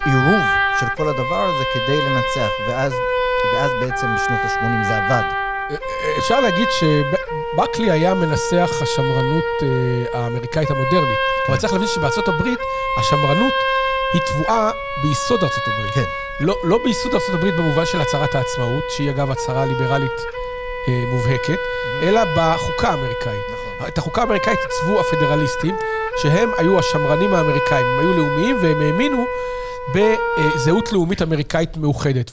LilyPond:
\new Staff \with { instrumentName = "oboe" } { \time 4/4 \tempo 4 = 62 g'4 c''2 b'4 | g'2 c''4. ais'8~ | ais'2. c''4 | ais'4 c''2 cis''4~ |
cis''4 b'2. | ais'4 b'2.~ | b'4 c''8 b'4 a'8 b'4~ | b'2. ais'4 | }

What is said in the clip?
עירוב של כל הדבר הזה כדי לנצח, ואז, ואז בעצם בשנות ה-80 זה עבד. אפשר להגיד שבקלי היה מנסח השמרנות אה, האמריקאית המודרנית, כן. אבל צריך להבין שבארצות הברית, השמרנות היא תבואה ביסוד ארצות הברית. כן. לא, לא ביסוד ארצות הברית במובן של הצהרת העצמאות, שהיא אגב הצהרה ליברלית אה, מובהקת, mm-hmm. אלא בחוקה האמריקאית. נכון. את החוקה האמריקאית עיצבו הפדרליסטים, שהם היו השמרנים האמריקאים, הם היו לאומיים והם האמינו בזהות לאומית אמריקאית מאוחדת,